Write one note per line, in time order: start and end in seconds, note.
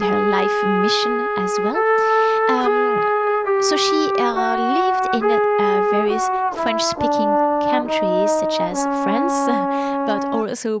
0.00 1.74 G#4
1.74 2.61 A4
2.63 3.45 G#4
3.45 4.32 G4
4.35 5.21 F#4
5.21 6.08 G#4
6.09 6.52 F#4
6.55 6.97 E4
6.97 7.84 D4
7.84 8.71 D#4
8.71 10.44 C#4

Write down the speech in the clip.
her life mission as well. Um, so she uh, lived in uh, various French speaking countries such as France, but also